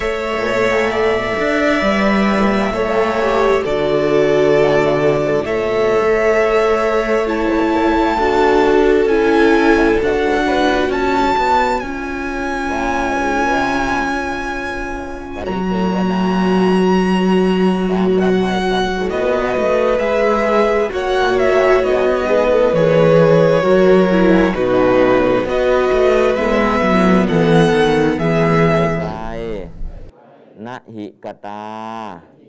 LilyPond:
<<
  \new Staff \with { instrumentName = "violin" } { \time 4/4 \tempo 4 = 66 e''1 | d''2 e''2 | a''2 gis''4 fis''4 | a''4 gis''2.~ |
gis''4 ais''2. | fis''4 dis''4 e''4 fis''8 e''8 | dis''4 cis''2 b'4 | dis''4 e''4 fis''4 e''4 | }
  \new Staff \with { instrumentName = "violin" } { \time 4/4 cis''4 d''2 cis''4 | a'2 cis''2~ | cis''4 a'2~ a'8 b'8 | cis''1~ |
cis''1~ | cis''4 b'2 cis''4~ | cis''8 b'4. ais'4 fis'4 | b'2 a'4 gis'4 | }
  \new Staff \with { instrumentName = "viola" } { \time 4/4 a'2 b'4 a'8 g'8 | fis'2 a'2 | e'4 fis'4 e'4 fis'4~ | fis'4 f'2.~ |
f'4 fis'2.~ | fis'2 gis'4 fis'4~ | fis'8 gis'16 a'16 gis'4 fis'8 e'8 dis'4 | fis'4 b2. | }
  \new Staff \with { instrumentName = "cello" } { \time 4/4 a4. d'8 g4 a4 | d2 a2~ | a4 d'4 cis'4 d'4 | cis'8 b8 cis'2.~ |
cis'4 fis2.~ | fis4 b8 a8 gis4 ais4 | b4 e4 fis4 b,4 | b8 a8 gis8 fis8 e8 dis8 e4 | }
>>